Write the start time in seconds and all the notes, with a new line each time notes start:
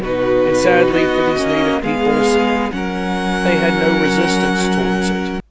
0.00 B2 D#4 F#4 B4
0.91 B3 D#5
1.36 A#3 C#4
1.81 G#3 B3 G#4 F5
2.71 F#3 C#4 A#4 F#5